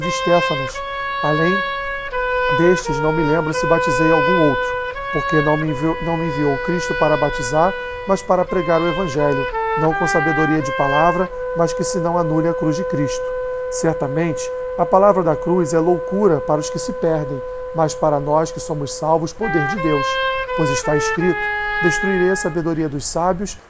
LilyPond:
\new Staff \with { instrumentName = "oboe" } { \time 4/4 \tempo 4 = 85 c''4 cis''2 b'4 | ais'4 b'2 cis''4 | b'1 | c''4 b'8 a'8 g'4 c''4 |
b'1~ | b'1~ | b'2.~ b'8 g'8 | c''4 b'8 a'8 gis'2 | }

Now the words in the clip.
de Estéfanas. Além destes, não me lembro se batizei algum outro porque não me, enviou, não me enviou Cristo para batizar, mas para pregar o Evangelho, não com sabedoria de palavra, mas que se não anule a cruz de Cristo. Certamente, a palavra da cruz é loucura para os que se perdem, mas para nós que somos salvos, poder de Deus. Pois está escrito: Destruirei a sabedoria dos sábios